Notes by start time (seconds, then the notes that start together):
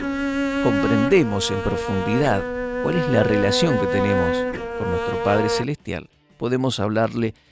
0.00 C#4
1.12 A#3
2.26 B3
4.56 A#3